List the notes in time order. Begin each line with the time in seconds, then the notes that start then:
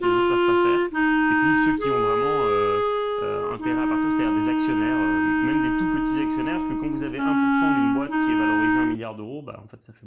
0.00 F4
0.91 D#4
1.77 G#4
3.59 D#4
7.14 C#4
8.08 D#4